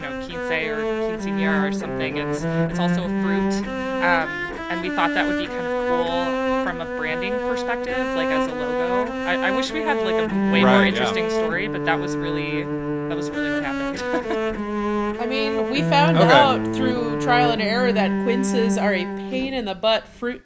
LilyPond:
\new Staff \with { instrumentName = "cello" } { \time 4/4 \tempo 4 = 99 c'8 b8 a4 g4 c8 d8 | e8 f8 g4 c'4 f'8 e'8 | d'4 b4 c'4 b4~ | b4 c'4 b4 c'4 |
a4 g4 a4 d4~ | d2 d'8 cis'8 b8 a8 | gis4 a4 e4 a,4 | d4 g2. | }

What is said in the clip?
know, quince or quinceanera or something. It's it's also a fruit. Um, and we thought that would be kind of cool from a branding perspective, like as a logo. I, I wish we had like a way more Right, yeah. interesting story, but that was really that was really what happened. I mean, we found Okay. out through trial and error that quinces are a pain in the butt fruit